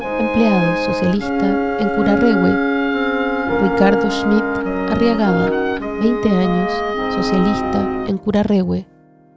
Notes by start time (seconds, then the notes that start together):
0.00 G#3 D#4 C5 G#5
1.15 C#4 G#4 F5
2.92 C4
3.48 A#3 A#4
4.06 G#3
4.63 F#3 D#5
5.21 D#3 F#4 F5
5.51 F#5
5.79 G#3 G#4 D#5
6.36 A#3
6.93 G#2 C4
7.51 F#4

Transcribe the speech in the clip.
empleado socialista en Curarrehue. Ricardo Schmidt Arriagada, 20 años, socialista en Curarrehue.